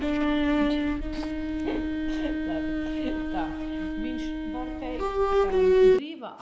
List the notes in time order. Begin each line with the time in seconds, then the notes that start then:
0.00 D4
1.00 D#4
4.99 G4
5.50 F#4